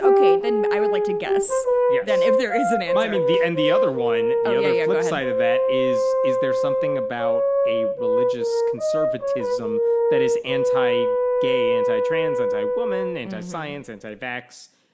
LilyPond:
\new Staff \with { instrumentName = "horn" } { \time 4/4 \tempo 4 = 145 g'4 gis'2 g'8 c''8 | b'4 c''4 f''4 c''8 b'8~ | b'8 c''4 ais'2~ ais'8~ | ais'8 c''2.~ c''8~ |
c''4~ c''16 cis''2 b'8.~ | b'16 ais'4 dis''4 cis''8 b'8 ais'8.~ | ais'4~ ais'16 b'2~ b'8.~ | b'1 | }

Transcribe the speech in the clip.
Okay, then I would like to guess. Yes. Then if there is an answer. I mean, the and the other one, the Oh, other yeah, go flip side of that is is there something about a religious conservatism that is anti-gay, anti-trans, anti-woman, Mm-hmm. anti-science, anti-vax